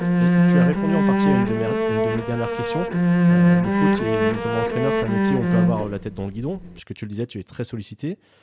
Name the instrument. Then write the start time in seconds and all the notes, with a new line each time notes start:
cello
0.00 F3
0.74 G3
1.46 A3
2.19 A#3
2.92 F3
3.64 G3
3.98 A3
4.34 A#3
4.70 A3
5.06 G3
5.41 F3